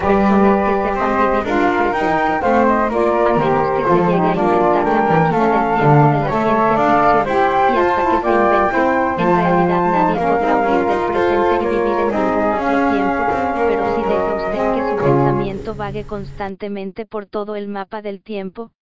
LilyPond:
<<
  \new Staff \with { instrumentName = "flute" } { \time 4/4 \tempo 4 = 124 d''2 dis''4 f''4 | g''4 f''8 dis''8 d''4 c''4~ | c''4 d''4 g''4 f''4~ | f''4 e''4 f''4 g''4 |
a''4 g''2 a''8 g''8 | a''4 f''2 c''4 | cis''4 dis''4 f''2~ | f''4 dis''4. cis''4. | }
  \new Staff \with { instrumentName = "flute" } { \time 4/4 b'2 c''4 ais'4~ | ais'4 c''4 ais'2 | a'8 g'8 f'4 ais'4 a'4~ | a'8. b'16 cis''4 d''4 c''4~ |
c''4 d''4 c''2~ | c''4 ais'2 a'4 | ais'4 gis'2. | ais'2 gis'2 | }
  \new Staff \with { instrumentName = "saxophone" } { \time 4/4 g'2. f'4 | dis'4 c'4 f'4 g'4 | f'8 dis'8 d'2 cis'4 | d'4 a'2 g'4 |
f'8 e'8 f'4 e'4 f'4~ | f'8 dis'8 cis'8 dis'8 f'2~ | f'4 dis'4 cis'2~ | cis'2 c'4 f'4 | }
  \new Staff \with { instrumentName = "double bass" } { \time 4/4 g2 c'4 d'4 | dis'4 a4 ais4 dis4 | f4 ais4 a8 e8 a4 | d4 a4 d'4 e'4 |
f'4 ais4 c'4 f4~ | f4 ais8 c'8 cis'8 dis'8 f'4 | ais4 c'4 cis'4. c'8 | ais8 gis8 fis4 gis4 cis4 | }
>>